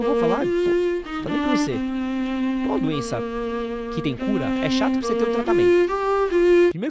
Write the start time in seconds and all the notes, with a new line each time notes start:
0.01 A#3
0.40 F4
1.05 D#4
1.28 D4
1.70 C4
2.91 A#3
4.18 C4
5.02 A#3
5.46 F4
5.87 G4
6.30 F4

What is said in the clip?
eu vou falar, pô, dá nem pra você. Pô, uma doença que tem cura, é chato pra você ter o tratamento. Primeiro